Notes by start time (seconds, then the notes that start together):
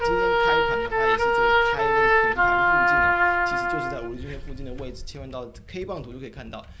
0.00 A#4
0.91 A4
1.18 A#4
1.77 A4
2.35 F4